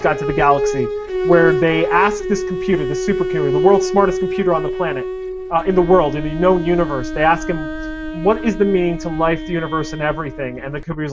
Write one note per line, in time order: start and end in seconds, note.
0.00 1.08 G#4
1.08 1.64 F#4
1.68 2.19 G#4
2.19 5.53 F#4
5.57 10.83 D#4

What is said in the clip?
Guide to the Galaxy where they ask this computer, the supercomputer, the world's smartest computer on the planet, uh, in the world, in the known universe, they ask him, what is the meaning to life, the universe, and everything? And the computer's